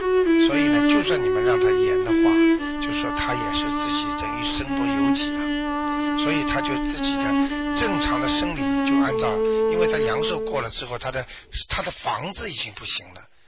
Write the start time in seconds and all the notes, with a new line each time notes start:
0.00 F#4
0.25 E4
0.51 D4
1.03 F#4
2.07 E4
2.58 D4
4.67 C#4
5.17 D4
6.96 C#4
7.49 D4
8.57 C#4
9.07 A3